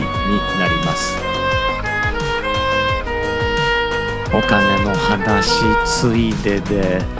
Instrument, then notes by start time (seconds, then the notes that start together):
oboe
0.00 C#5
1.21 C5
1.83 G#4
2.13 A#4
2.42 C5
3.05 A#4
4.30 C5
4.87 A#4
5.19 A4
5.47 A#4